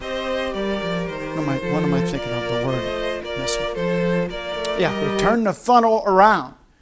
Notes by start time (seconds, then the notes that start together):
0.00 C4 G4 C5 D#5
0.52 G3 A#4 D5
0.82 F3
1.06 D#3 C5
1.61 F3 F4 A4
2.14 A#3 A#4 D5
2.67 A3 C5 D#5
3.23 A#3 A#4 D5
3.74 F3 A4 C5
4.28 A#3 A#4 D5
4.55 A3
4.80 G3 G4 D#5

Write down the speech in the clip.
what am I, what am I thinking of? The word missing. Yeah, we turn the funnel around.